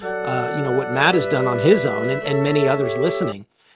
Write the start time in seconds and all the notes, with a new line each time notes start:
0.00 F#3 A4 D5 F#5
1.10 G3 B4 E5
2.19 A3 A4 C#5
2.79 G4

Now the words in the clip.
uh, you know, what Matt has done on his own and, and many others listening.